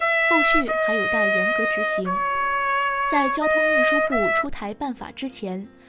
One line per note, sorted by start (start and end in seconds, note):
0.00 0.64 E5
0.67 2.04 D#5
2.05 3.40 C#5
3.40 4.08 D#5
4.11 4.45 E5